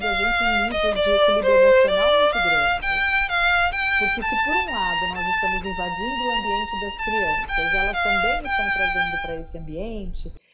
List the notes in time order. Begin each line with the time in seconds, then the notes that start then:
0.00 F5
0.71 D#5
0.95 D5
1.42 C5
1.87 D5
2.32 F5
2.82 G5
3.29 F5
3.72 G5
4.21 A5
4.67 A#5
5.15 A5
5.63 A#5
6.98 A5
7.48 G5
7.93 F5
8.44 G5